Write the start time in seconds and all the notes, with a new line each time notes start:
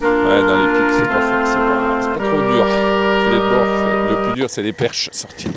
0.00 A#3 D4 F4 A#4
1.07 A3 C4 C5
2.17 G3 G4 A#4 D5
3.28 D#5